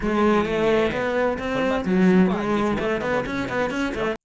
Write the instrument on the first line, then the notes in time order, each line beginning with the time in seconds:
cello
0.01 G#3
0.45 A3
0.91 B3
1.38 C4
1.85 F#3
2.31 G#3
2.79 A3
3.01 B3
3.26 C#4
3.48 B3
3.70 C#4
3.94 A3